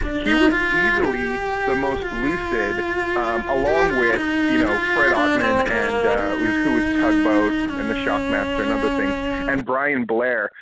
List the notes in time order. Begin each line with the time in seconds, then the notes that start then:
0.03 D4
0.26 D#4
0.51 F4
1.04 G4
2.02 F4
3.66 G4
3.89 F4
4.16 D#4
4.67 F4
5.15 D4
5.40 C4
5.68 A#3
6.18 D#4
7.68 C#4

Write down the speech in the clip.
he was easily the most lucid, um, along with you know Fred Ottman and uh, was, who was Tugboat and the Shockmaster and other things, and Brian Blair.